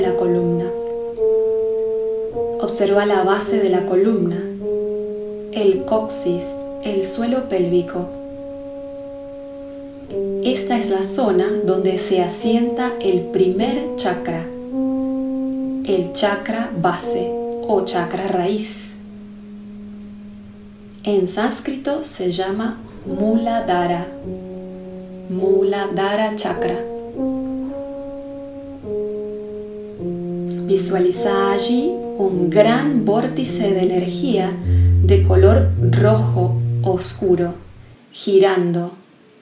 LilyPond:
\new Staff \with { instrumentName = "tuba" } { \time 4/4 \tempo 4 = 52 ais4 a4 ais8 gis8 g4 | gis4 cis'2.~ | cis'8. g4 gis4 ais4 b16~ | b8. c'4 cis'4 ais4 gis16~ |
gis1 | cis'4 fis4 gis4 ais8 c'8 | cis'4 gis4 f4 ais4 | dis4 f4 f,4 ais,4 | }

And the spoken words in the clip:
la columna. Observa la base de la columna, el coxis, el suelo pélvico. Esta es la zona donde se asienta el primer chakra, el chakra base o chakra raíz. En sánscrito se llama Muladhara, Muladhara chakra. Visualiza allí un gran vórtice de energía de color rojo oscuro, girando